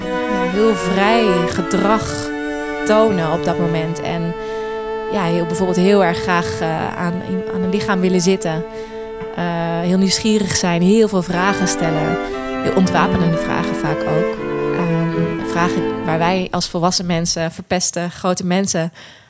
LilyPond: <<
  \new Staff \with { instrumentName = "violin" } { \time 4/4 \tempo 4 = 117 fis''2 d''4 e''4 | fis''1 | e''1~ | e''1~ |
e''1~ | e''2 g''4 f''4 | e''4 d''2 c''4 | b'2 a'2 | }
  \new Staff \with { instrumentName = "violin" } { \time 4/4 b'4 cis''4 b'4 a'4~ | a'1~ | a'1~ | a'1~ |
a'1~ | a'2 g'2~ | g'4 a'4 e'2 | f'4 e'2. | }
  \new Staff \with { instrumentName = "viola" } { \time 4/4 dis'4 cis'8 fis'4. e'4 | d'1 | cis'1~ | cis'1~ |
cis'1~ | cis'2 d'2 | c'2 b4 a4~ | a4. gis8 c'2 | }
  \new Staff \with { instrumentName = "cello" } { \time 4/4 b4 ais4 b4 cis'4 | d'2 d2 | a1~ | a1~ |
a1~ | a2 b2 | c'4 fis4 gis4 a4 | d4 e4 a,2 | }
>>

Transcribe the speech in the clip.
ja, heel vrij gedrag tonen op dat moment en ja, heel, bijvoorbeeld heel erg graag aan, aan een lichaam willen zitten, heel nieuwsgierig zijn, heel veel vragen stellen, heel ontwapenende vragen vaak ook. Um, vragen waar wij als volwassen mensen, verpeste grote mensen,